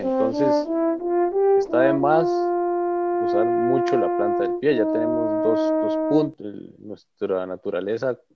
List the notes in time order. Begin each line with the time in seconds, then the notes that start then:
0.00 C4
0.31 D4
0.64 E4
0.99 F4
1.31 G4
1.68 E4
1.98 F4
4.65 D#4